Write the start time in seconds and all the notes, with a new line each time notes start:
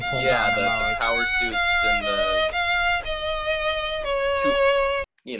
0.00 F5
1.00 F#5
1.51 F5
2.01 D#5
2.51 F5
3.05 D#5
4.04 C#5